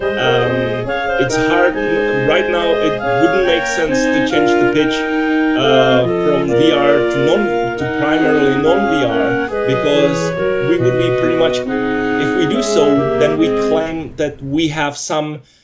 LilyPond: <<
  \new Staff \with { instrumentName = "clarinet" } { \time 4/4 \tempo 4 = 139 dis''2 f''4 g''4 | gis''2 dis''4 f''4 | g''4 gis''4 f''4 g''4~ | g''4 f''4 dis''4 d''4~ |
d''4 f''4 fis''2 | f''4 fis''4 dis''4 cis''4~ | cis''4 dis''2 fis''4~ | fis''4 e''2 dis''4 | }
  \new Staff \with { instrumentName = "clarinet" } { \time 4/4 c''2 cis''8 c''8 ais'4 | c''2. cis''4~ | cis''4 c''4 ais'2~ | ais'4 c''4 a'4 ais'4~ |
ais'2. gis'4~ | gis'4 ais'4 b'2 | ais'4 b'2 gis'4~ | gis'2 g'4 gis'4 | }
  \new Staff \with { instrumentName = "viola" } { \time 4/4 gis'2. dis'4~ | dis'2 gis'2 | ais'4 dis'4 f'4 dis'4~ | dis'4 c'4 f'2~ |
f'2 dis'2 | cis'2 gis'2 | fis'2. dis'4~ | dis'4 gis4 ais4 c'4 | }
  \new Staff \with { instrumentName = "tuba" } { \time 4/4 gis8 ais8 c'8 gis8 cis'4 dis'4 | gis2. cis'4 | ais4 c'4 d'4 dis'4~ | dis'4 a4 f4 ais4~ |
ais2 dis'4 c'4 | cis'4 ais4 gis8 fis8 e4 | fis4 b,4 b4 c'4~ | c'4 cis'4 cis4 gis4 | }
>>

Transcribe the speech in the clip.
um, it's hard right now. It wouldn't make sense to change the pitch uh, from VR to non to primarily non VR because we would be pretty much if we do so, then we claim that we have some